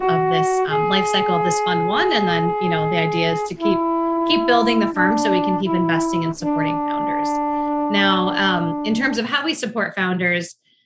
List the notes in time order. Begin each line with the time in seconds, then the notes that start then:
0.00 F#4
0.67 G#4
3.56 E4
4.93 D4
5.62 E4
6.37 D4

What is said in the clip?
of this um, life cycle of this fund one. And then, you know, the idea is to keep keep building the firm so we can keep investing and supporting founders. Now, um, in terms of how we support founders,